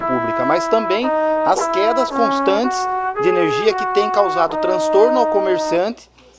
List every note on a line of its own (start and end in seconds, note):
0.00 1.02 E4
1.02 1.55 D#4
1.59 2.10 E4
2.10 2.63 C#4
2.63 3.15 F#4
3.15 3.68 G#4
3.68 4.47 F#4
4.51 5.78 D#4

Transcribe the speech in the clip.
pública, mas também as quedas constantes de energia que tem causado transtorno ao comerciante,